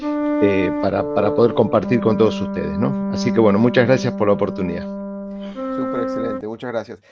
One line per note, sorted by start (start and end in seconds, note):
0.00 0.88 D4
0.92 1.80 D3
1.80 5.53 G3
5.53 6.41 C4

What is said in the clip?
eh, para, para, poder compartir con todos ustedes, ¿no? Así que bueno, muchas gracias por la oportunidad. Súper excelente, muchas gracias.